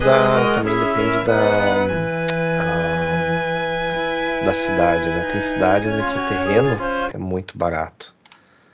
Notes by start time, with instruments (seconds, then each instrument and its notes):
0.00 cello G#3, trombone G#4, clarinet B4, violin D#5
0.32 trombone F#4, clarinet A#4
0.62 cello C#4, trombone E4, clarinet G#4, violin E5
0.95 clarinet A#4
1.24 cello B3, trombone D#4, clarinet B4, violin F#5
1.88 cello E3, trombone E4, violin G#5
3.94 cello E4
5.20 cello D#4
5.83 cello C#4, clarinet C#5
5.99 trombone F4
6.15 trombone F#4
6.45 trombone G#4
6.65 cello F4
6.78 cello C#4, trombone F4, clarinet C5